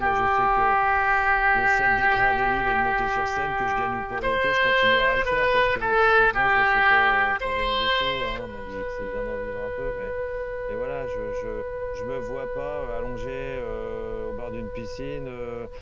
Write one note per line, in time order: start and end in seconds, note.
0.00 4.21 G4
4.22 5.25 C5
5.25 5.78 B4
5.80 6.33 A4
6.34 7.39 G4
7.40 8.39 C5
8.39 15.76 B4